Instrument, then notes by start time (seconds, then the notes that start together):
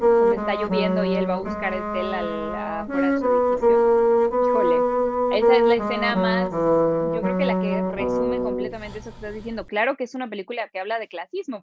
bassoon
0.00 A#3
0.35 G#3
0.68 F#3
1.44 G#3
2.87 C#4
3.20 B3
3.60 A#3
4.29 B3
5.40 A#3
5.78 G#3
6.13 F#3
6.50 E3
7.21 F#3
7.96 B2